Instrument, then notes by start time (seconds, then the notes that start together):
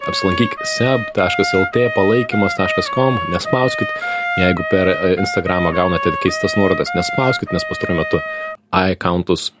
trumpet
0.00 C#5
0.56 D#5
1.16 F5
1.71 D#5
2.30 F5
2.58 D#5
2.85 C#5
3.44 D#5
4.00 F5
4.56 D#5
5.16 F5
5.45 D#5
5.72 C#5
6.26 D#5
6.85 F5
7.46 D#5